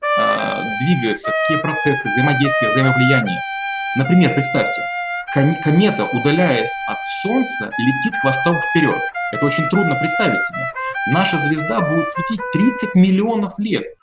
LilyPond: \new Staff \with { instrumentName = "trumpet" } { \time 4/4 \tempo 4 = 148 d''4 g''2 dis''4 | gis''4 g''4 dis''4 f''4 | g''2 f''2~ | f''4 g''2.~ |
g''2. gis''4 | g''4 gis''4 g''8 f''8 e''4 | f''2 e''8 c''8 g''4~ | g''8 e''8 d''4 c''8 b'4. | }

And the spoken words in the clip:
э, двигаются, какие процессы взаимодействия, взаимовлияния. Например, представьте, комета, удаляясь от Солнца, летит хвостом вперед. Это очень трудно представить себе. Наша звезда будет светить 30 миллионов лет,